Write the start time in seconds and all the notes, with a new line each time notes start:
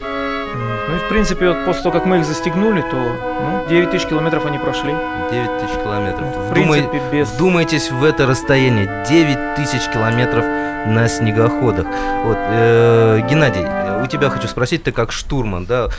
0.00 C#4 G#4 C#5 E5
0.44 G#3 D#5
0.58 C5
1.35 C#4 C#5 E5
1.81 D#4 F#4 B4 F#5
2.24 E4 G#5
3.18 B3 D#4 F#5
3.63 C#4 E4 E5
4.05 B3 D#4 F#5
7.47 E4 G#5
8.39 C#4 A4 A5
8.83 D4 F5
9.79 D3
11.35 D4
11.82 B3 G4 G5
12.29 F5
12.72 C4 E5
13.17 F3 A4 D5
13.62 G3 B3 G4
13.85 F4
14.07 C3 G3 E4 C5